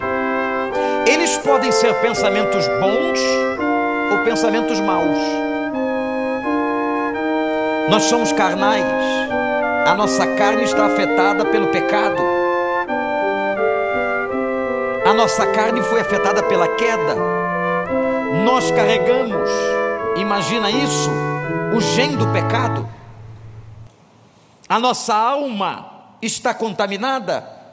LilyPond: <<
  \new Staff \with { instrumentName = "trumpet" } { \time 4/4 \tempo 4 = 84 c''4 g''4 f''2 | e''4 f''4 g''2 | gis''2 g''2 | gis''4 g''8 f''8 dis''4 f''4 |
g''4 a''4 g''4 f''4 | e''2 d''4 c''4 | d''4 e''2 d''4 | cis''4 b'2 a'4 | }
  \new Staff \with { instrumentName = "horn" } { \time 4/4 g'2 c''4 d''4 | c''4 ais'2. | c''4 ais'2. | c''4 d''4 c''4. ais'8~ |
ais'8 c''4. d''2 | c''2~ c''8 b'4 a'8~ | a'8 b'8 c''8 a'8 gis'8 a'8 b'4 | a'2 gis'4 e'4 | }
  \new Staff \with { instrumentName = "trombone" } { \time 4/4 e'4 d'4 a'4 g'4~ | g'4 f'4 dis'2~ | dis'4 f'4 dis'2~ | dis'4 d'4 g'8 gis'4 ais'8 |
g'4 f'4 d'4 g'4~ | g'4 a'4. e'4. | f'4 e'4 b4 e'4~ | e'4 fis'4 e'8 d'8 cis'4 | }
  \new Staff \with { instrumentName = "tuba" } { \time 4/4 c'4 b4 a4 b4 | c'4 d'4 dis'4 d'4 | c'4 d'4 dis'4. d'8 | c'4 b4 c'4 d'4 |
e'4 f'4 b8 g8 a8 b8 | c'8 b8 a8 g8 fis8 gis8 a4 | f4 c'4 e8 fis8 gis4 | a4 d4 e4 a,4 | }
>>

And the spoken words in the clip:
eles podem ser pensamentos bons ou pensamentos maus. Nós somos carnais, a nossa carne está afetada pelo pecado, a nossa carne foi afetada pela queda, nós carregamos, imagina isso, o gene do pecado. A nossa alma está contaminada,